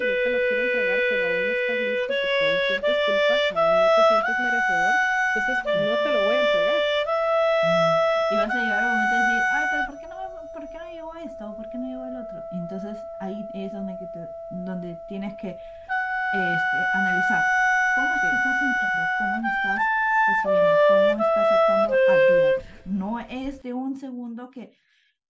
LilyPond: \new Staff \with { instrumentName = "clarinet" } { \time 4/4 \tempo 4 = 85 b'2. cis''4 | d''4 e''4 fis''2 | d''2 e''2 | fis''2 e''2~ |
e''1~ | e''2~ e''8 fis''4.~ | fis''2.~ fis''8 g''8 | a''4 d''4 e''4 c''4 | }